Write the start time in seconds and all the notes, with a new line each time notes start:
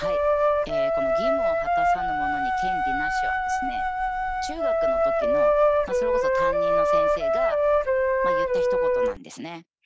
0.00 D5
0.68 E5
1.64 F5
1.95 F#5
4.57 E5
5.20 D5
5.89 B4
6.21 C5
6.52 D5
7.19 E5
7.51 D5
7.85 C5
8.47 B4